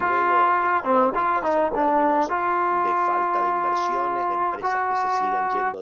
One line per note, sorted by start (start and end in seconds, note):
0.00 0.84 F4
0.84 1.12 C4
1.14 1.43 F4
1.43 1.72 D#4
1.75 2.29 D4
2.29 4.60 F4
4.62 5.74 F#4